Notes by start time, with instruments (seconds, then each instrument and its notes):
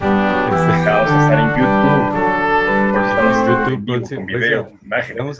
0.00 double bass G3, saxophone B3, oboe D4, flute G4
0.27 double bass F#3
0.50 double bass E3, oboe E4
0.80 oboe G4
1.04 double bass D3, saxophone D4, flute A4
1.31 oboe F#4
1.58 double bass G3, oboe G4, flute B4
2.13 double bass F#3, oboe A4, flute A4
2.65 double bass G3, flute B4
2.93 oboe G4
3.16 double bass A3, saxophone C4, flute C5
3.45 oboe F#4